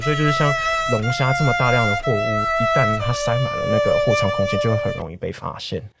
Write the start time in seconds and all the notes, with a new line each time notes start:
0.01 E5
1.02 F5
2.02 E5
2.99 D5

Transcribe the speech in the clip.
所以就是像龙虾这么大量的货物，一旦它塞满了那个货舱空间，就会很容易被发现。